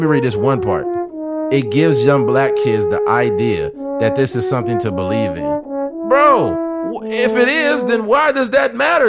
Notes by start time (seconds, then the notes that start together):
0.00 A#4
0.29 G#4
0.54 F#4
0.81 F4
1.08 D#4
1.60 G#4
3.73 C#4
4.31 F#4
4.59 F4
4.84 C#4
5.35 D4
5.63 C#4
5.90 E4
6.97 A3
7.52 B3